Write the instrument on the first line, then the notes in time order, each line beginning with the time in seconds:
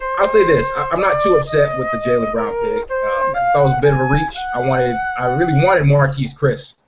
flute
0.00 C5
0.96 D5
1.45 D#5
2.36 A#4
2.89 C5
3.33 F5
3.57 F#5
3.83 G#5
4.34 F#5